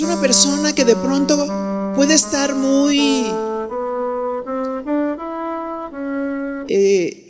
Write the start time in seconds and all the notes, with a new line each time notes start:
0.01 G3
0.76 F#3
1.46 G3
2.20 G#3
2.96 A3
3.68 B3
4.45 C4
4.85 D4
5.17 E4
5.91 C#4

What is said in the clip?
una persona que de pronto puede estar muy eh,